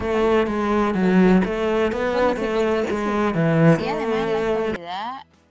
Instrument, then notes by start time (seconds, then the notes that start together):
cello
0.00 A3
0.46 G#3
0.94 F#3
1.45 A3
1.91 B3
2.36 A3
2.90 G#3
3.34 E3
3.79 A3